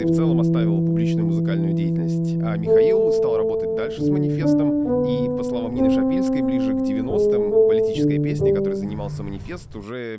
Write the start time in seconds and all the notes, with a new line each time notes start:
0.00 E3
2.65 A3
3.97 D3
4.41 D4
4.85 B3
5.76 C4
7.09 G#3
7.50 A3
7.95 D3
8.39 G3